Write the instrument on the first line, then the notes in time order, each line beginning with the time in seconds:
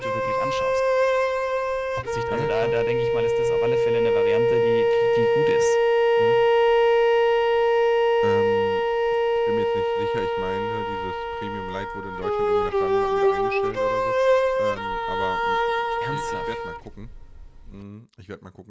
violin
0.00 C5
2.05 A#4
12.21 G#4
12.71 G4
13.74 C5
14.75 A#4